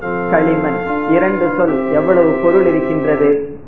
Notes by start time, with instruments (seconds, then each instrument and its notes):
0.00 tuba F3, trombone C4, horn A4, trumpet F5
0.86 tuba D4, trombone F4
1.28 horn B4
1.66 tuba C4, trombone G4, horn C5, trumpet E5